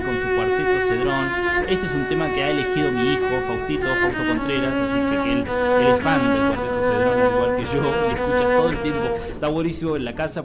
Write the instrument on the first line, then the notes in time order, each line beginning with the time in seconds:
cello
0.00 F#4
1.08 F4
1.64 F#4
3.82 F4
4.13 D#4
4.36 C#4
5.46 B3
6.01 C#4
6.54 B3
7.64 A#3
8.17 B3
8.73 A#3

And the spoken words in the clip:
con su cuarteto Cedrón. Este es un tema que ha elegido mi hijo, Faustito, Fausto Contreras, así que, él, él, es fan del cuarteto Cedrón, al igual que yo, y escucha todo el tiempo. Está buenísimo en la casa